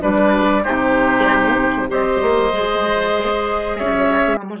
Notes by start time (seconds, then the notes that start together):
0.00 G3 D4 B4 D5
0.62 C3 D#4 G4 C5
1.88 C4 G4 C5 D#5
2.21 A#3
2.52 G#3 G#4
3.77 C#4 C#5 E5